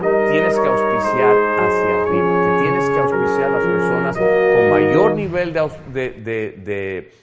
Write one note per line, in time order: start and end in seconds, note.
0.00 1.03 G3
0.00 2.09 D#4
0.00 1.04 A#4
0.00 0.53 D#5
0.55 1.03 C#5
1.03 1.56 G#3
1.03 4.15 G#4
1.03 2.05 C5
1.56 2.08 F#3
2.05 2.59 F3
2.05 4.16 C#4
2.05 3.08 C#5
2.59 3.11 C#3
3.11 3.61 F#3
3.11 4.14 A#4
3.61 4.13 F3
4.14 4.66 F#3
4.14 5.19 A#3
4.14 5.19 F#4
4.14 5.18 D#5
4.66 5.18 D#3